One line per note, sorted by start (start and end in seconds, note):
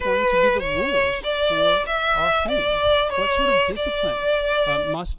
0.00 0.59 B4
0.59 1.21 C#5
1.23 1.85 D5
1.86 2.48 E5
2.48 3.10 D5
3.10 3.71 C#5
3.76 4.95 D5